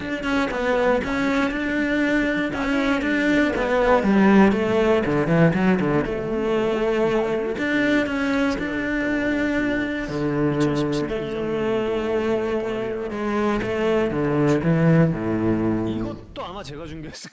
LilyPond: \new Staff \with { instrumentName = "cello" } { \time 4/4 \tempo 4 = 119 d'8 cis'8 b4 cis'4 d'4~ | d'4 cis'4 d'4 b4 | g4 a4 d8 e8 fis8 d8 | a2. d'4 |
cis'4 d'2. | d2 a2~ | a2 gis4 a4 | d4 e4 a,2 | }